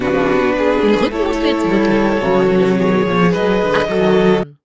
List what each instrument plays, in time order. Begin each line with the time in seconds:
0.00 cello B3, viola D4, violin F#4 B4
0.58 violin G#4
1.09 cello A3, viola E4, violin A4 C#5
1.65 cello G3
2.22 cello F#3, viola F#4
2.78 viola G#4, violin C#5
3.06 cello F3
3.31 cello F#3, violin B4 D#5
3.62 cello D3
3.87 cello F#3, viola F#4, violin A4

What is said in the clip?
Nee, Aber den Rücken nicht. musst du jetzt wirklich mal einen Oh Angriff nee, nehmen. will ich nicht. Ach komm.